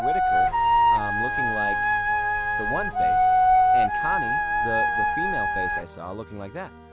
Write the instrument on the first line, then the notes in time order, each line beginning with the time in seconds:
flute
0.00 F#5
0.51 A#5
0.98 G#5
2.93 F#5
3.87 G#5